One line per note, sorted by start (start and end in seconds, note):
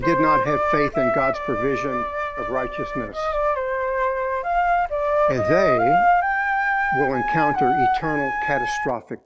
0.01 0.45 C5
0.45 0.89 D5
0.93 1.33 E5
1.33 3.11 D5
3.12 3.33 D#5
3.33 3.55 D5
3.55 4.43 C5
4.43 4.87 F5
4.89 5.34 D5
5.35 5.78 D#5
5.78 6.21 F5
6.21 7.10 G5
7.12 7.54 G#5
7.54 7.98 F#5
8.01 8.90 G#5